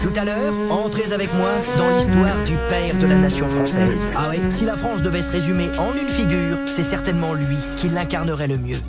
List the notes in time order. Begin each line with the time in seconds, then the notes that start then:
0.00 G#3
1.25 A#3
1.65 B3
2.06 F#3
2.30 G#3
2.47 A#3
2.91 F#3
3.31 C#3
3.71 F#3
3.92 G#3
4.14 A#3
4.34 F#3
4.56 C#4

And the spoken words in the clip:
Tout à l'heure, entrez avec moi dans l'histoire du père de la nation française. Ah ouais, si la France devait se résumer en une figure, c'est certainement lui qui l'incarnerait le mieux.